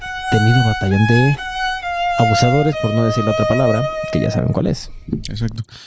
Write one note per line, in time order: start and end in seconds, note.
0.00 0.90 F#5
0.90 1.36 G#5
1.38 1.82 F#5
1.82 2.72 F5
2.72 4.54 D#5